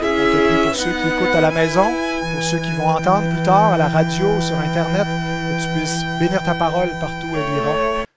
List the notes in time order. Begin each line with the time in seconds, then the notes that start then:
0.00 C#4 E4 G#4 E5
0.70 B3 D#4 B4
0.78 F#5
1.47 E4 G#5
2.22 E3
2.96 G5
7.33 A3 C#5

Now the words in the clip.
On te prie pour ceux qui écoutent à la maison, pour ceux qui vont entendre plus tard à la radio, ou sur Internet, que tu puisses bénir ta parole partout où elle ira.